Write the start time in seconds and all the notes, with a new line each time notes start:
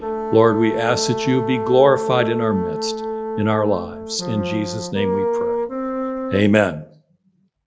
0.00 A3
4.18 F3
4.93 A#3
5.68 C4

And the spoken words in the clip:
Lord, we ask that you be glorified in our midst, in our lives. In Jesus' name we pray. Amen.